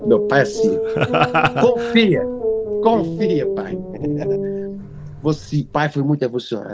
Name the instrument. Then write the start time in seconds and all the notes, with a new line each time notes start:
tuba
0.00 G#3
0.55 A3
1.06 B3
1.58 A#3
2.13 B3
2.39 A3
2.64 G#3
2.93 E3
3.17 A3
3.41 G3
3.70 F#3
4.00 D3
4.22 G3